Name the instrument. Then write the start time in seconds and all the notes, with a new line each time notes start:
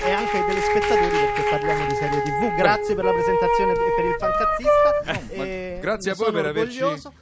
flute
0.00 G#4
3.01 A#4
4.20 D#5
4.64 D5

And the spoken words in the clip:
e anche ai telespettatori perché parliamo di serie TV. Grazie per la presentazione e per il fancazzista. Eh, Grazie a voi per averci orgoglioso.